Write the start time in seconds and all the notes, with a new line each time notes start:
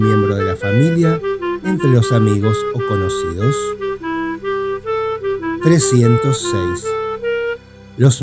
0.00 G4
0.36 A4
0.60 B4
1.01 A4
1.20 G4
1.38 F4
1.62 D#4
1.77 F4
1.99 G4
2.40 G#4
2.76 G4
3.38 G#4
3.78 G4
4.00 E4
4.41 G4
4.83 A4
5.20 G4
5.39 E4
5.58 F4
5.77 G4
6.00 A4
6.40 F4
6.81 A4
7.19 A#4